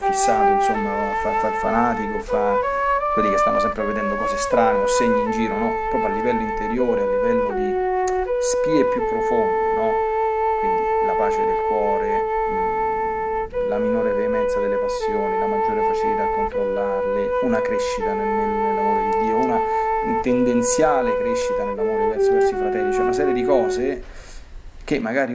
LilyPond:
\new Staff \with { instrumentName = "flute" } { \time 4/4 \tempo 4 = 80 g'4 a'2 b'8 cis''8 | d''4 cis''4 b'4 a'4~ | a'4 b'4 fis'4 b'4 | a'1~ |
a'2 b'2 | a'2 b'2 | a'2. b'4~ | b'4 a'8 g'8 fis'2 | }